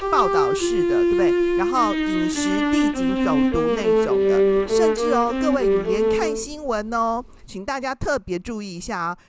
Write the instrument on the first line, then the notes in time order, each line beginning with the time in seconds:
viola
0.00 G4
0.59 F4
1.74 D#4
2.35 D4
2.93 C4
3.52 A#3
3.82 A3
4.07 G3
4.68 A3
4.97 A#3
5.29 C4
5.59 G3
5.84 A3